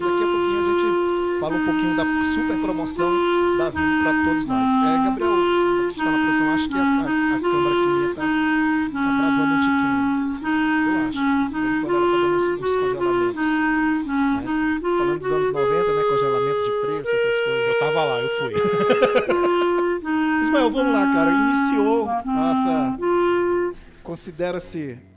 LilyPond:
\new Staff \with { instrumentName = "clarinet" } { \time 4/4 \tempo 4 = 81 f'2 dis'2 | f'4 dis'4 c'4 f'4 | dis'4 cis'8 dis'8 f'4 dis'4 | cis'2 dis'4 cis'8 dis'8 |
f'4 fis'8 f'8 dis'4 cis'8 dis'8 | f'8 fis'8 gis'2 ais'4~ | ais'4 gis'4 f'4 dis'4 | cis'4.~ cis'16 ais16 c'4 f'4 | }